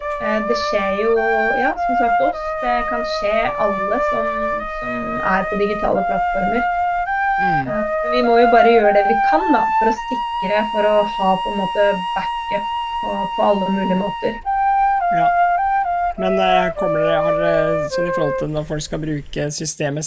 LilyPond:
\new Staff \with { instrumentName = "flute" } { \time 4/4 \tempo 4 = 104 d''2 g''4 f''4 | dis''2 d''2 | dis''2~ dis''16 f''4.~ f''16~ | f''16 g''4 dis''4 f''4 g''8.~ |
g''16 a''4 ais''2~ ais''8.~ | ais''1~ | ais''4 g''4 f''4 g''8 f''8 | e''4 d''2 c''4 | }